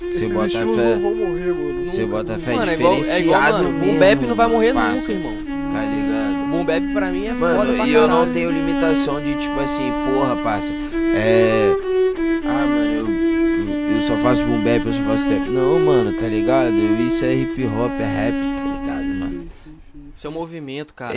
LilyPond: \new Staff \with { instrumentName = "viola" } { \time 4/4 \tempo 4 = 99 f'1 | dis'2 cis'4 dis'4~ | dis'4 cis'2. | b2 cis'4 d'4~ |
d'2 e'8 fis'8 g'8 fis'8 | e'8 d'4 e'4 d'4.~ | d'8 cis'4 fis'4 e'4.~ | e'4 cis'2. | }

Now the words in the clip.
Você bota fé, não vão morrer, mano. você bota fé, Mano, é igual, é igual, diferenciado o Boom mesmo, Bap não vai morrer nunca, irmão. Tá ligado? O Boom Bap pra mim é Mano, foda pra e caralho. eu não tenho limitação de, tipo assim, porra, parça. É. Ah, mano, eu, eu- só faço boom bap, eu só faço trap. Não, mano, tá ligado? Isso é hip hop, é rap, tá ligado, mano? Sim, sim, sim. Isso é um movimento, cara.